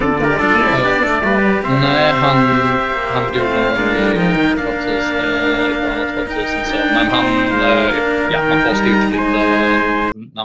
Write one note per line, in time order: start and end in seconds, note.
0.00 0.39 D3
0.00 0.19 F4
0.00 0.20 A4
0.00 1.62 D5
0.22 0.40 G4
0.22 0.38 A#4
0.38 0.59 D4
0.38 0.59 F4
0.38 0.79 A4
0.59 0.81 C4
0.59 0.80 E4
0.80 1.01 B3
0.80 1.21 D4
0.80 1.01 G4
1.01 1.23 A3
1.01 1.21 A4
1.23 1.62 G3
1.23 3.36 G4
1.23 1.63 B4
1.62 2.92 C4
1.62 3.76 C5
1.62 3.32 E5
2.92 3.32 A#3
3.32 3.75 A3
3.32 3.76 C4
3.32 4.13 F5
3.75 3.95 G#3
3.75 4.16 D4
3.75 7.10 A#4
3.97 4.15 G3
4.15 4.34 F3
4.15 4.57 D#4
4.15 4.55 G5
4.34 4.55 D#3
4.55 6.26 A#3
4.55 6.27 D4
4.55 6.29 F5
6.26 6.66 D#4
6.26 7.89 D#4
6.26 7.50 G5
6.69 7.10 D4
7.10 7.50 C4
7.10 7.89 C5
7.50 7.91 G#3
7.50 8.31 F5
7.89 8.29 A#3
7.89 8.30 D4
7.89 9.10 A#4
8.29 8.70 D#3
8.29 10.12 D#4
8.29 8.72 G5
8.71 9.11 G3
8.71 9.12 A#5
9.12 10.12 G#3
9.12 10.12 C5
9.12 10.12 G#5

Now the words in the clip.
inte om han lever uh, fortfarande. Nej, han han dog någon gång vid 2000, eh, i början av 2000 så. Men han, eh, ja man forskade upp lite eh, när